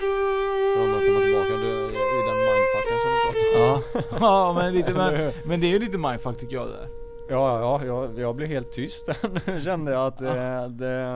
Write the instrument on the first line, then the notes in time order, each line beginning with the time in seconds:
violin
0.00 G4
1.94 C5
2.84 A#4
3.33 A4
3.80 A#4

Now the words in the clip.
För andra att komma tillbaka du, i den mindfucken som du pratade om Ja, ja men, lite, men, men det är ju lite mindfuck tycker jag där. Ja, ja, jag, jag blev helt tyst där kände jag att det, det